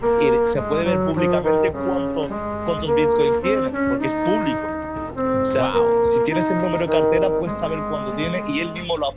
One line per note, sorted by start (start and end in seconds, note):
0.01 0.55 A#3
0.55 0.84 G#3
0.84 1.12 F#3
1.15 1.42 F3
1.42 1.71 D#3
1.72 2.28 C#3
2.28 2.85 G#3
2.85 3.42 A#3
3.42 3.70 C4
3.72 3.99 C#4
3.99 5.13 D#4
5.15 5.72 C4
5.72 6.28 A#3
6.28 6.85 D#4
6.86 7.43 D#3
7.45 8.86 G#3